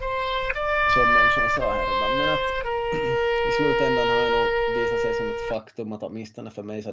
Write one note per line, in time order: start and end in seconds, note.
0.00 0.53 C5
0.55 1.60 D5
1.60 2.64 C5
2.64 5.53 A#4